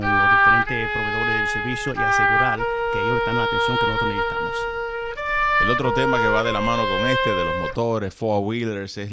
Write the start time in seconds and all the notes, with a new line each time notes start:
0.01 G4
0.65 G#4
1.95 G4
2.57 A#4
5.16 D5
5.82 A#4
6.43 C5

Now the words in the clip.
los diferentes proveedores del servicio y asegurar que ellos le dan la atención que nosotros necesitamos. El otro tema que va de la mano con este, de los motores, four-wheelers, es